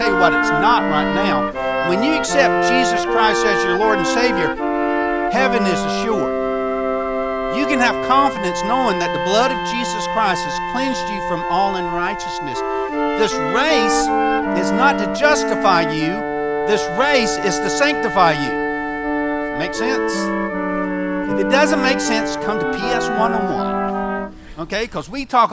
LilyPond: <<
  \new Staff \with { instrumentName = "flute" } { \time 4/4 \tempo 4 = 79 f''4 e''8 d''8 e''4 f''4 | g''2 f''2 | e''2. a''4~ | a''1~ |
a''2 g''4 e''4~ | e''4 fis''2.~ | fis''2 cis''4 d''8 cis''8 | b'4 a'4 g'2 | }
  \new Staff \with { instrumentName = "oboe" } { \time 4/4 f'4 ais'4 c''8 ais'8 a'4 | d''4 c''8 ais'8 a'4 b'4 | c''1~ | c''1~ |
c''4 f''8 e''8 d''8 c''8 ais'4 | a'1~ | a'1~ | a'8 g'4 fis'4. e'8 dis'8 | }
  \new Staff \with { instrumentName = "clarinet" } { \time 4/4 d'2 c'4 f'4~ | f'4 e'4 f'4 g'4~ | g'2. f'4~ | f'1~ |
f'8 g'8 a'4 d'2 | cis'4 d'2.~ | d'2 e'4 d'4~ | d'4.~ d'16 c'16 b2 | }
  \new Staff \with { instrumentName = "bassoon" } { \time 4/4 ais8 a8 g4 c4 f4 | ais4 c'4 d'4 g4 | c'2 c4 f4~ | f2. f'4~ |
f'8 e'8 d'8 c'8 ais8 a8 g4 | a4 d2.~ | d4 d'4 a8 g8 fis4 | g4 d4 e8 fis8 g4 | }
>>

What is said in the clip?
tell you what it's not right now. When you accept Jesus Christ as your Lord and Savior, heaven is assured. You can have confidence knowing that the blood of Jesus Christ has cleansed you from all unrighteousness. This race is not to justify you, this race is to sanctify you. Does it make sense? If it doesn't make sense, come to PS 101. Okay? Because we talk